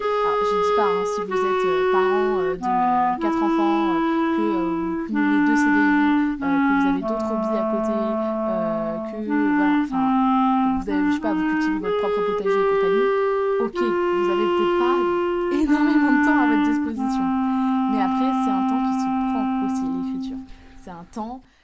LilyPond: \new Staff \with { instrumentName = "clarinet" } { \time 4/4 \tempo 4 = 94 gis'2 fis'2 | b4 e'2. | d'2 cis'4 a4~ | a2~ a8 d'4 c'8~ |
c'4 d'8 dis'4 gis'4 g'8~ | g'4. f'2~ f'8~ | f'8 d'2 c'4.~ | c'1 | }